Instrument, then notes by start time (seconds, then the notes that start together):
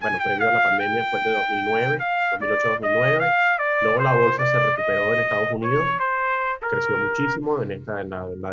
trumpet
0.00 G#5
0.19 G5
0.39 F5
0.79 G5
1.99 F5
2.40 D5
2.82 D#5
3.19 F5
3.58 D5
3.99 C5
4.38 D5
4.77 D#5
5.62 C#5
5.99 C5
6.62 A#4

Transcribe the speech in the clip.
bueno, previo a la pandemia, fue el de 2009, 2008-2009, luego la bolsa se recuperó en Estados Unidos, creció muchísimo en, esta, en la